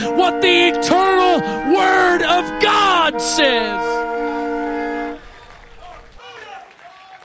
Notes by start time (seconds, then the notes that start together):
0.00 A#3 D4 A#4 F5
1.02 D#3 D#4 G5
2.07 G#3 B4 G#5
3.11 A#3 A#4 F5
4.15 D4
4.63 G#4